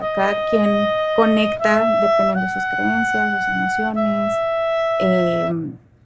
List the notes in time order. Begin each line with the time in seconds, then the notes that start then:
0.00 D#5
1.58 E5
2.34 F#5
3.94 E5